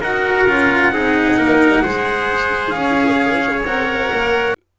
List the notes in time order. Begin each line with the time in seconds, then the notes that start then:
0.00 D#4 F#4 A#4 F#5
0.48 C#4 F4
0.92 C4 D#4 G#4
1.37 A#3 A#4
1.82 G#3 G#4 C5
2.69 C#4 C#5 F5
3.65 C4 A#4 F#5
4.12 A#3